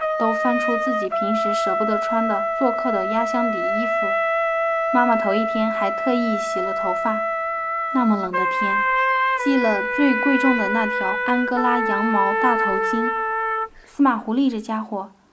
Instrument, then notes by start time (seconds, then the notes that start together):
trumpet
0.00 D#5
1.11 E5
8.33 C5
9.38 B4
11.55 A4